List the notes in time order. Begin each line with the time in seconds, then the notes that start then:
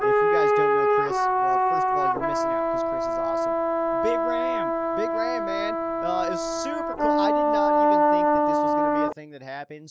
0.00 G#4
1.09 F#4
2.18 E4
6.97 D4